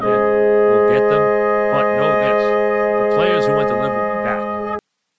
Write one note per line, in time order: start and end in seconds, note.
0.00 4.79 G#3
0.00 4.79 G#4
0.00 4.79 C5
0.00 4.79 D#5